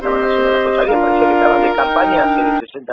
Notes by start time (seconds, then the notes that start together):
0.00 C4 G4 C5 D#5
0.86 D4 F4 A#4 F5
1.75 D#4 G5
2.20 D4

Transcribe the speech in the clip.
estaban haciendo la cosa bien, parecía que estaban de campaña hace 60